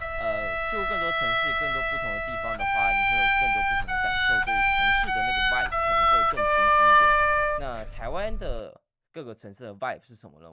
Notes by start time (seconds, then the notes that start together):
0.00 E5
2.58 G5
3.87 F#5
4.46 G5
5.06 F#5
5.71 E5
6.36 D5